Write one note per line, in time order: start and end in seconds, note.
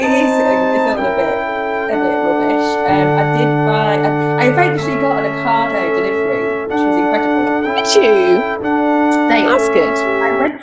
0.00 0.95 C4
0.00 0.96 D#4
0.00 0.97 C5
0.00 0.96 A5
0.96 1.90 C#4
0.96 1.90 E4
0.96 1.44 A#4
0.96 1.92 G5
1.45 10.02 A4
1.90 4.76 D4
1.90 2.86 D4
1.90 4.76 F#5
2.88 4.78 D3
4.76 6.68 A3
4.76 6.68 C#4
4.76 6.67 E5
6.68 7.63 D4
6.68 7.64 D4
6.68 7.62 F#5
7.62 8.60 C#4
7.62 8.60 E4
7.62 8.57 G5
8.61 9.53 D4
8.61 9.54 D4
8.61 9.51 F#5
9.51 10.48 A3
9.51 10.48 C#4
9.51 10.46 E5
10.02 10.48 G4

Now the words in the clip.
is. It's all a bit, a bit rubbish. Um, I did buy. I, I eventually got an Ocado delivery, which was incredible. Did you? They, That's good. I went